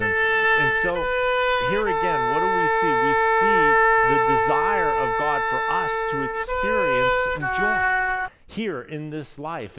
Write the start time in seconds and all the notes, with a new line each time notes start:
0.00 A4
0.94 B4
1.85 A4
6.47 B4
7.40 F#4